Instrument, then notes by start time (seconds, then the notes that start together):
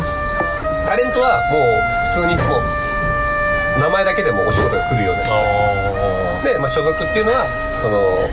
trumpet
0.00 D5
0.63 D#5
1.21 F5
2.39 D5
4.73 F5
5.93 D#5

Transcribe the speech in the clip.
タレントはもう普通にもう名前だけでもお仕事が来るような人あで、まあ、所属っていうのはその